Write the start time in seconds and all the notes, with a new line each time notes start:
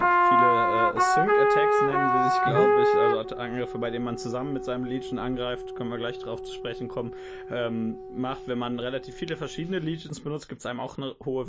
0.00 F4
0.96 F#4
1.27 G#4
1.92 F#4
2.53 G#4
3.17 F#4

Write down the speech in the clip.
viele äh, Sync-Attacks nennen sie sich, glaube mhm. ich, also Angriffe, bei denen man zusammen mit seinem Legion angreift, können wir gleich drauf zu sprechen kommen, ähm, macht, wenn man relativ viele verschiedene Legions benutzt, gibt es einem auch eine hohe